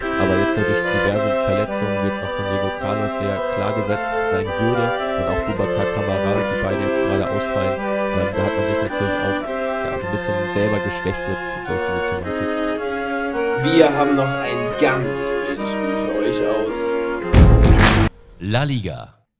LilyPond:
<<
  \new Staff \with { instrumentName = "clarinet" } { \time 4/4 \tempo 4 = 108 c''4. d''8 e''4 d''4~ | d''4 e''2 f''4 | g''8 f''8 e''4 d''2 | c''4 e''4 d''4 c''4 |
g''4 e''4 a''2 | gis''4 fis''4 dis''4 f''4 | fis''4 f''4 dis''4 cis''4 | dis''4 c''4 ais'4 gis'4 | }
  \new Staff \with { instrumentName = "violin" } { \time 4/4 g'4 a'8 b'8 c''4 b'4 | d''4 c''2. | d''4. c''4. b'4 | g'4 c''4 b'4 c''4 |
d''4 c''2.~ | c''4 cis''4 gis'2 | ais'4 gis'8 cis''4 c''8 gis'4 | ais'4 gis'4 f'2 | }
  \new Staff \with { instrumentName = "cello" } { \time 4/4 e'4 f'4 g'2~ | g'2. a'4 | g'4. a'16 ais'16 a'4 g'8 f'8 | e'4 g'4.~ g'16 f'16 e'4 |
d'4 g'4 f'2~ | f'2 dis'4 cis'4~ | cis'8 dis'8 f'16 fis'16 gis'4 fis'8 f'4 | dis'2 cis'4 c'4 | }
  \new Staff \with { instrumentName = "bassoon" } { \time 4/4 c'4 f4 c'4 g4 | b4 c'4 b4 a4 | b4 c'4 f4 g4 | c4 c'4 g4 a4 |
b4 c'4 f2~ | f4 ais4 c'4 cis'4 | ais8 c'8 cis'4 gis4 cis4 | g4 gis4 ais4 f4 | }
>>